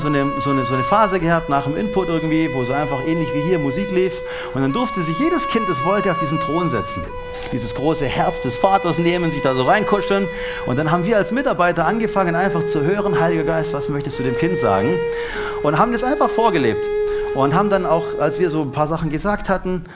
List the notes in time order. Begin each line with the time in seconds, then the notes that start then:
0.00 C#5
1.19 B4
4.68 C#5
7.07 B4
11.81 G#4
14.12 A#4
15.31 G#4